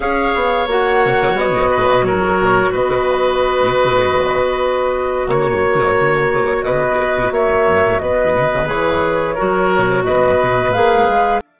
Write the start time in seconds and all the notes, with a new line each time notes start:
0.00 C#4 G#4 C#5 F5
0.34 B3
0.67 A#3 F#4 F#5
1.35 B3 D#5
1.70 B4
2.02 F#3 A#4 C#5
2.71 B3 B4 D#5
5.27 A#3 C#5
6.62 B3 B4 D#5
7.31 A#3 C#5 E5
7.99 B3 B4 D#5
8.66 E3 G#4 C#5
9.34 F#4 A#4
9.40 F#3
10.04 B3 B4 D#5
10.72 A#3 G#4 F5
11.08 G#3